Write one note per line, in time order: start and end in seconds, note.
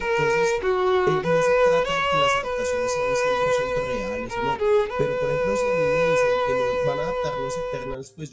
0.00 0.60 A#4
0.62 1.23 F#4
1.23 1.84 B4
1.84 2.43 C#5
2.43 4.27 B4
4.29 4.59 A#4
4.59 4.89 G#4
4.89 7.95 B4